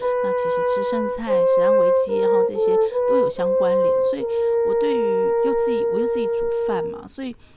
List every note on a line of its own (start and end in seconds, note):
0.00 1.23 B4
1.26 2.08 C5
2.08 2.50 A#4
2.54 2.91 A4
2.91 3.32 B4
3.36 4.19 C5
4.19 7.07 A#4